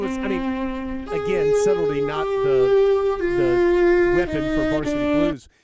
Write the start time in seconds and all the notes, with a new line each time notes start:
0.00 C4
1.06 G#4
2.13 G4
3.19 F4
4.26 D#4
4.84 D4